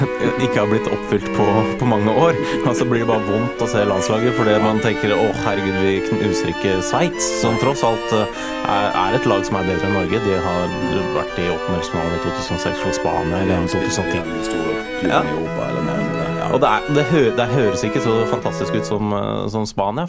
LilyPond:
<<
  \new Staff \with { instrumentName = "violin" } { \time 4/4 \tempo 4 = 101 b'2 cis''4 b'4~ | b'4 cis''4 d''4 e''4 | fis''4 g''4 a''2 | b''16 c'''8. ais''4 a''2 |
g''4 a''2 g''8 a''8~ | a''2. gis''4 | fis''2 e''2 | fis''4 dis''4 e''4 cis''4 | }
  \new Staff \with { instrumentName = "violin" } { \time 4/4 fis'4 gis'4 ais'4 gis'4~ | gis'4 fis'2 a'4~ | a'4 ais'4 a'4 d''4 | c''8. dis''16 d''4 dis''4 d''4 |
ais'4 e''4 d''2 | e''4 d''8 c''8 b'2 | cis''4 b'2. | cis''4 b'2. | }
  \new Staff \with { instrumentName = "viola" } { \time 4/4 dis'2 e'4 dis'4 | e'4 cis'4 b4 e'4 | d'8 cis'8 d'4 e'4 f'4~ | f'2 dis'4 f'4 |
g'2 fis'4 g'4~ | g'4 fis'2 e'4~ | e'4 dis'4 gis'2 | fis'2 e'8 fis'8 gis'4 | }
  \new Staff \with { instrumentName = "cello" } { \time 4/4 b4 gis4 g4 gis4~ | gis4 ais4 b4 cis'4 | d'2 cis'4 d'4 | a4 ais4 c'4 d'4 |
dis'4 c'2 b4 | c'4 d'4 dis'4 e'4 | a4 b4 e2 | ais4 b4 gis4 e4 | }
>>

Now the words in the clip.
ikke har blitt oppfylt på, på mange år. Og så blir det bare vondt å se landslaget, fordi man tenker å herregud, vi knuser ikke Sveits, som tross alt eh, er, er et lag som er bedre enn Norge. De har vært i åttendelsfinalen i 2006, slo Spania i Ja, VM spiller i 2010. alle de store klubbene i Europa, eller mer eller mindre. Ja. Og det, er, det, hø, det høres ikke så fantastisk ut som, eh, som Spania